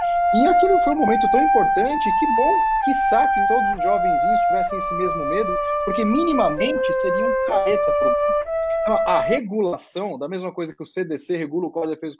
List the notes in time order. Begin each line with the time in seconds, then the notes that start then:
0.00 F5
0.94 G5
1.88 A5
2.81 G5
3.77 F5
4.69 D5
6.56 C5
7.50 D5
8.44 E5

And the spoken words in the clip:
E aquele foi um momento tão importante, que bom, que que todos os jovenzinhos tivessem esse mesmo medo, porque minimamente seria um careta para o mundo. Então, a regulação, da mesma coisa que o CDC regula o Código de Defesa do